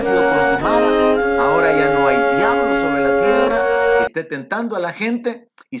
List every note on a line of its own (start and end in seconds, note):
0.00 0.58 A#3
0.00 0.58 C#4
0.00 0.60 A#4
0.00 0.60 F#5
0.60 1.20 C4
0.60 1.19 D#4
0.60 2.92 G#4
0.60 1.14 D#5
1.14 2.92 C#4
1.14 3.22 C#4
1.14 3.47 F5
2.92 3.50 G#4
2.92 4.07 C#5
3.22 3.51 C4
3.51 4.07 A#3
3.51 4.07 A#4
3.51 4.07 F#5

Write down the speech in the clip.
sido consumada. Ahora ya no hay diablo sobre la tierra que esté tentando a la gente y